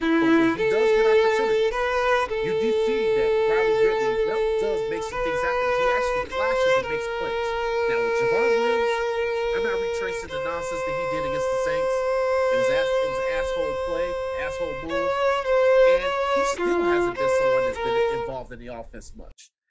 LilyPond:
\new Staff \with { instrumentName = "violin" } { \time 4/4 \tempo 4 = 105 e'4 a'2 b'4 | a'1~ | a'4 b'2 c''4 | ais'1~ |
ais'2 c''2~ | c''1~ | c''2 cis''4 c''4 | cis''4 f'4 c''4 ais'4 | }